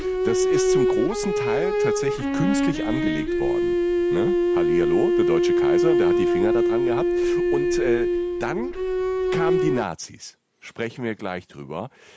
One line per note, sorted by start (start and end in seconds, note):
0.00 1.09 F#4
1.09 2.18 G#4
2.20 2.74 C#4
2.74 3.26 D#4
3.26 8.72 F4
8.74 9.83 F#4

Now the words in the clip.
Das ist zum großen Teil tatsächlich künstlich angelegt worden. Ne? Hallihallo, der deutsche Kaiser, der hat die Finger da dran gehabt. Und äh, dann kamen die Nazis sprechen wir gleich drüber.